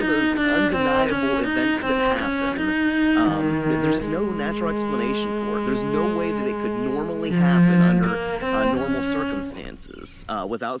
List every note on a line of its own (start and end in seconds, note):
0.00 0.36 D#4
0.36 0.72 D4
0.72 1.08 C4
1.09 1.44 C#4
1.44 1.81 D#4
1.81 2.18 C4
2.20 2.56 C#4
2.56 3.27 D#4
3.27 4.00 D#3
4.01 7.30 G#3
7.30 8.03 F3
8.06 8.41 A#3
8.41 8.77 C4
8.77 9.50 C#4